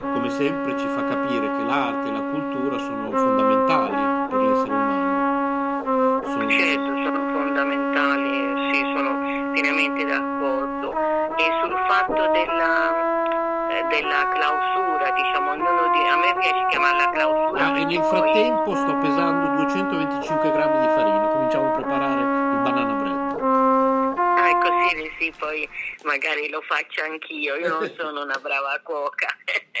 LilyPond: \new Staff \with { instrumentName = "trombone" } { \time 4/4 \tempo 4 = 77 cis'1 | c'4 cis'8 c'8 cis'4. c'8 | cis'1~ | cis'2 dis'8 e'8 fis'8 dis'8 |
e'2 fis'2 | f'4 fis'8 f'8 dis'8 cis'8 dis'4 | cis'2 dis'2 | cis'2 c'4 f'4 | }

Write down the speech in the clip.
come sempre ci fa capire che l'arte e la cultura sono fondamentali per l'essere umano. Sono... Certo, sono fondamentali, sì, sono pienamente d'accordo. E sul fatto della, eh, della clausura, diciamo, ognuno di... a me piace chiamarla clausura. Ah, e nel poi... frattempo sto pesando 225 grammi di farina, cominciamo a preparare il banana bread. Ah, è così, sì, poi magari lo faccio anch'io, io non sono una brava cuoca,